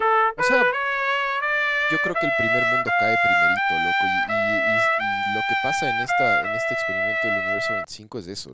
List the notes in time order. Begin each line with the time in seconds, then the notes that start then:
0.00 A4
0.38 B4
0.72 C#5
1.41 D5
2.14 E5
2.86 F5
3.56 G5
4.28 E5
4.99 G5
6.07 F5
6.44 E5